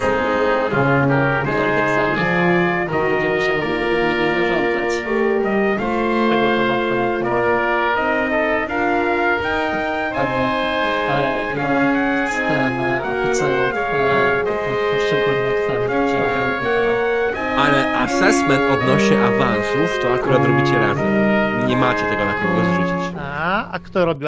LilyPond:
<<
  \new Staff \with { instrumentName = "trumpet" } { \time 4/4 \tempo 4 = 83 gis'4. ais'8 c''4 d''4 | dis''4 d''2~ d''8 dis''8 | f''2 d''4 dis''4 | f''4 g''4 gis''2 |
f''8 fis''8 gis''4 fis''4 f''4 | dis''2 f''4 fis''4 | gis''4 f''4 dis''2 | cis''4 dis''4 c''4 cis''4 | }
  \new Staff \with { instrumentName = "oboe" } { \time 4/4 dis'4 f'8 g'8 gis'2 | ais'1 | c''2 ais'4. a'8 | ais'2 c''2 |
gis'2 ais'8 c''8 cis''4 | c''2 cis''2 | dis''4 cis''2 c''4 | gis'4 ais'4 gis'2 | }
  \new Staff \with { instrumentName = "horn" } { \time 4/4 c'4 cis'4 dis'4 f'4 | fis'4 f'2 g'4 | f'2. dis'4 | f'4 dis'2. |
cis'4 dis'8 f'8 fis'4 gis'4~ | gis'2. ais'4 | dis'4 f'8 gis'8 ais'4 gis'8 fis'8 | f'4 dis'2 cis'4 | }
  \new Staff \with { instrumentName = "double bass" } { \time 4/4 gis4 cis4 gis4 f4 | dis4 ais2 a8 g8 | a2 ais4 c'4 | d'4 dis'4 c'4 gis4 |
cis'4 c'4 ais4 gis8 fis8 | gis2 cis'8 c'8 ais4 | c'4 cis'4 g4 gis4 | cis4 g4 gis4 f4 | }
>>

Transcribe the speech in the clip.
z e, no, Lower Decksami i będzie musiał nimi zarządzać. Do tego to mam panią komandor. A nie. E, Ja mam ten e, oficerów e, po- poszczególnych ten wydziałów Wydział. grupowych. Ale assessment odnośnie awansów to akurat robicie razem. Nie macie tego na kogo zrzucić. A, a kto robił